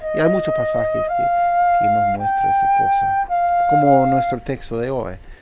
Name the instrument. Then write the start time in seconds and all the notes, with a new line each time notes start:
flute
0.00 D#5
1.08 F5
2.18 G5
3.27 F5